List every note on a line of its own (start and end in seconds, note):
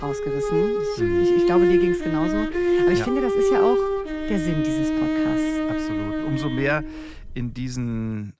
0.00 0.98 G#4
0.98 2.00 F4
2.00 2.51 D#4
2.52 3.03 F4
3.05 4.04 G4
4.04 7.10 D#4